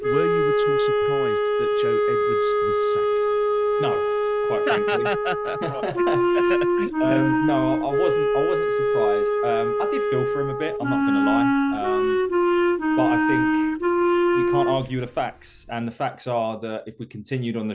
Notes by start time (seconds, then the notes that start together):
0.00 G#4
5.94 F4
6.89 D#4
7.86 G#4
10.81 C#4
11.80 F#4
12.29 F4
12.78 D#4
13.79 F4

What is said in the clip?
Were you at all surprised that Joe Edwards was sacked? No, quite frankly. um, no, I wasn't. I wasn't surprised. Um, I did feel for him a bit. I'm not going to lie, um, but I think you can't argue the facts, and the facts are that if we continued on the